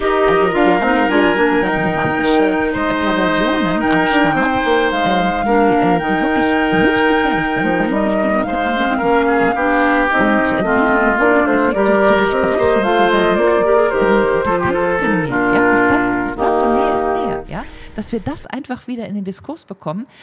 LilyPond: <<
  \new Staff \with { instrumentName = "flute" } { \time 4/4 \tempo 4 = 110 dis''4 f''4 gis''4 g''4~ | g''4 dis''2 g''4~ | g''4 f''2 g''4~ | g''2~ g''8 dis''4 f''8~ |
f''2~ f''8 dis''4.~ | dis''8 d''8 c''8 d''4 dis''4 f''8 | dis''8 d''4 c''2 ais'8~ | ais'2 g'2 | }
  \new Staff \with { instrumentName = "oboe" } { \time 4/4 ais'1~ | ais'4 c''2 ais'4 | c''2 ais'2~ | ais'2.~ ais'8 c''8~ |
c''8 ais'8 gis'8 g'2 f'8~ | f'4. ais'4. c''4~ | c''4 ais'4. a'16 g'16 a'4 | f'2 dis'2 | }
  \new Staff \with { instrumentName = "clarinet" } { \time 4/4 g'4 f'8 dis'8 f'8 d'8 dis'4~ | dis'1~ | dis'2 d'4 dis'4~ | dis'1 |
cis'16 c'16 cis'4 d'4 dis'4 c'8~ | c'8 d'4 g'2 f'8~ | f'4 g'16 gis'16 g'4 f'4 dis'8 | d'2 ais2 | }
  \new Staff \with { instrumentName = "bassoon" } { \time 4/4 dis'4 d'8 c'8 d'8 ais8 dis'4 | dis4 gis2 dis'8 d'8 | c'8 ais8 gis4 ais4 dis4~ | dis2 f8 g4 gis8~ |
gis8 ais4 b4 c'4 a8~ | a8 ais8 a8 g4 c'8 ais8 a8~ | a8 ais4 dis4 f4. | ais,2 dis2 | }
>>